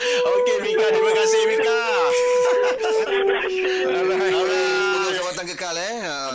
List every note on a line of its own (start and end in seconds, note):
0.00 0.62 B4
0.62 1.83 A4
1.83 2.76 B4
2.77 3.08 A4
3.08 3.39 G4
3.39 5.24 F#4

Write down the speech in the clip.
Okey Mika, terima kasih Mika. Alright Semoga persahabatan kekal eh. Ah.